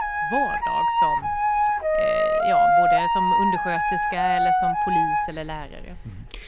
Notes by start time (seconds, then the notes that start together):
0.00 G#5
0.60 A#5
1.22 G#5
1.81 D#5
2.40 F5
2.97 A#5
3.54 G#5
4.14 F#5
4.72 G#5